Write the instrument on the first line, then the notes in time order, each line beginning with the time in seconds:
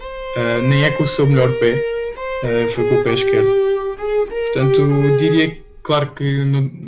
viola
0.00 C5
1.23 A#4
2.16 C5
2.44 A#4
2.76 G#4
3.06 G4
3.97 G#4
4.31 A#4
4.59 G4
4.90 G#4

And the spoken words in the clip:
Uh, nem é com o seu melhor pé, uh, foi com o pé esquerdo. Portanto, diria, claro que,